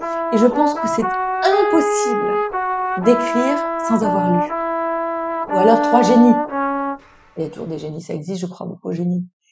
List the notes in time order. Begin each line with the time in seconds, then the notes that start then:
0.00 E4
0.53 D4
0.75 E4
1.01 F#4
1.51 G#4
2.52 F#4
3.03 E4
4.02 D4
4.49 E4
5.49 D4
6.49 C#4